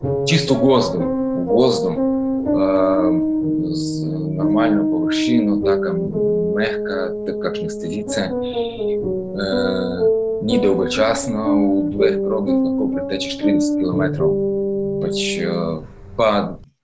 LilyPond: \new Staff \with { instrumentName = "tuba" } { \time 4/4 \tempo 4 = 123 cis4 cis'4 c'4 ais4 | c'4 d'4 dis'4 dis4~ | dis4 dis'2~ dis'8 g8~ | g8 gis2.~ gis8~ |
gis8 cis'8 b8 ais8 gis8 fis4 b8~ | b8 a4 b4 cis'4 d'8~ | d'8 g4 c'4 cis'4 d'8~ | d'8 d8 g2. | }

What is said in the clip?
čisto v gozdu. V gozdu z normalno površino, tako mehka, kakšne stezice. Ni dolgočasno, v dveh krogih lahko pretečeš 30 km. Pač, pa,